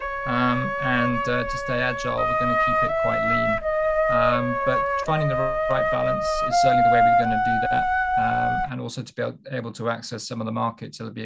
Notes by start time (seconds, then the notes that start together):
0.00 C#5
2.17 D#5
2.88 E5
3.61 D#5
4.32 C#5
5.05 D#5
6.50 F5
7.22 F#5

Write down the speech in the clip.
Um, and uh, to stay agile, we're going to keep it quite lean. Um, but finding the right balance is certainly the way we're going to do that. Um, and also to be able, able, to access some of the markets will be